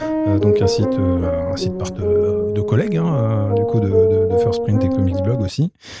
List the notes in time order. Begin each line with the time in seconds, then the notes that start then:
0.00 D#4
0.39 G#3
0.60 A#3
0.81 C4
1.22 C#4
1.59 F#3
2.00 G#3
3.10 C#4
3.49 A#3
3.90 A3
4.29 A#3
4.73 C4
5.10 C#4